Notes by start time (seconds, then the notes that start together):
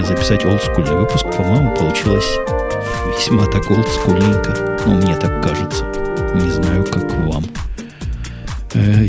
0.00 C4 G4 C5 D#5
0.42 A#3
0.84 A3 F4 F5
1.22 F3 D#4 A4
1.62 D4 A#4
1.68 G3
2.04 A3 C4 C5 D#5
2.45 A#3 D4 D5
2.66 D#4
2.86 F4 A#4
3.25 E3 G4 C5
3.67 F#3 D4 A4
4.08 G3 A#4
4.47 G4
4.89 D3 A4
5.30 F#4
5.70 G3 G4 A#4
6.09 F3
6.49 D#3 G3
6.92 D3 F4